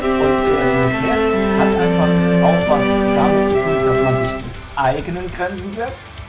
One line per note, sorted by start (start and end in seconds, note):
0.00 0.44 C4
0.00 2.65 C4
0.00 0.90 G4
0.00 1.77 E5
0.48 0.91 B3
0.91 1.33 A3
0.91 2.67 A4
1.33 1.76 G3
1.76 2.64 F3
1.76 3.54 D5
2.64 3.53 G3
2.64 3.53 B3
2.64 4.44 G4
3.53 4.42 C3
3.53 4.41 G3
3.53 4.42 E5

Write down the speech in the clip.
Und Kreativität hat einfach auch was damit zu tun, dass man sich die eigenen Grenzen setzt